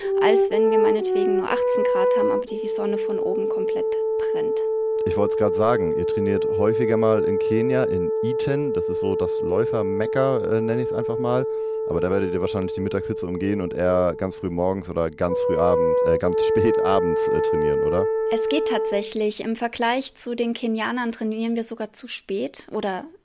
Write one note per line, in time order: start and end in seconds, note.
0.00 0.49 G4
0.50 0.97 A4
0.97 1.47 F#4
1.48 2.46 B4
2.47 15.26 A4
15.26 16.23 B4
16.23 19.18 A4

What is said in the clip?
als wenn wir meinetwegen nur 18 Grad haben, aber die Sonne von oben komplett brennt. Ich wollte es gerade sagen, ihr trainiert häufiger mal in Kenia, in Iten. Das ist so das Läufer-Mecker, äh, nenne ich es einfach mal. Aber da werdet ihr wahrscheinlich die Mittagshitze umgehen und eher ganz früh morgens oder ganz früh abends, äh, ganz spät abends äh, trainieren, oder? Es geht tatsächlich. Im Vergleich zu den Kenianern trainieren wir sogar zu spät oder